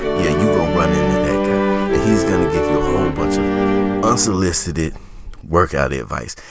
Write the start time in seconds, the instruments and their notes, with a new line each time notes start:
0.00 cello D3, viola A3, violin F#4 D5
0.64 cello F#3, viola D4, violin A4
1.27 cello G3, violin G4 B4
1.88 cello C3, viola E4, violin A4
2.53 cello D3, viola D4, violin F#4
2.84 viola C4
3.13 cello G2, viola A#3, violin D4 G4